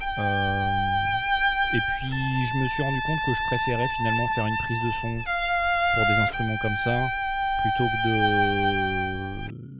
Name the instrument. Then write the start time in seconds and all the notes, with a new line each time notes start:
violin
0.00 G5
2.11 A5
5.25 F5
6.33 G5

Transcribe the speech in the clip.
Euh, et puis je me suis rendu compte que je préférais finalement faire une prise de son pour des instruments comme ça plutôt que de